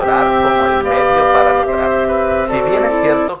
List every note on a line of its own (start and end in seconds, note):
0.00 0.82 C4
0.00 2.47 G4
0.00 0.84 E5
0.00 0.82 G5
0.82 1.64 B3
0.82 1.66 D5
0.82 1.65 F5
1.65 3.28 C4
1.65 2.07 C5
1.65 2.47 E5
2.07 2.48 B4
2.48 2.88 F#4
2.48 3.28 A4
2.48 3.28 D5
2.88 3.28 E4